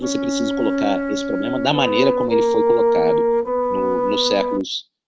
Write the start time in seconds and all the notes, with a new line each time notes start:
0.00 C#4
1.72 B3
2.28 A#3
3.44 B3